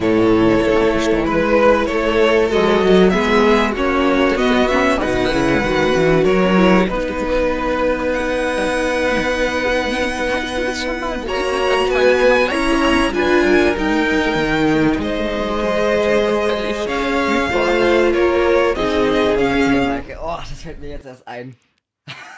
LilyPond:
<<
  \new Staff \with { instrumentName = "violin" } { \time 4/4 \tempo 4 = 96 cis''2 b'4 cis''4 | dis''4 e''4 cis''4 dis''8 e''8 | fis''2 cis''4 b'4~ | b'4 fis''2.~ |
fis''2 ais''4 gis''4 | ais''4 gis''4 g''2 | dis''2. f''4~ | f''4 cis''4 dis''4 f''4 | }
  \new Staff \with { instrumentName = "violin" } { \time 4/4 a'2 b'4 a'4~ | a'4 gis'4 fis'2 | b'2 ais'4 b'4~ | b'1~ |
b'2 cis''4 b'4 | cis''4 b'8 ais'2~ ais'8 | c''2. cis''4 | c''4 ais'4 gis'2 | }
  \new Staff \with { instrumentName = "viola" } { \time 4/4 e'1 | fis'4 b4 cis'4 b8 cis'8 | dis'8 e'8 fis'4. e'8 dis'4~ | dis'1~ |
dis'2 fis'2 | e'4 f'4 dis'2~ | dis'4 gis'2. | f'2 dis'4 cis'4 | }
  \new Staff \with { instrumentName = "cello" } { \time 4/4 a,4 a4 gis4 a4 | gis8 fis8 gis4 ais4 b4 | b,8 cis8 dis8 e8 fis4 b4~ | b1~ |
b2 ais4 b4 | cis'4 d'4 dis'4 dis4 | gis2. cis'4 | a4 ais4 c'4 cis'4 | }
>>